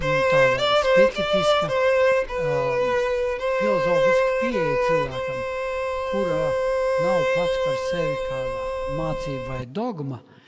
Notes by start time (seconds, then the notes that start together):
0.01 C5
0.58 D5
0.82 C5
1.15 D5
1.68 C5
2.28 B4
3.38 C5
4.51 B4
5.11 C5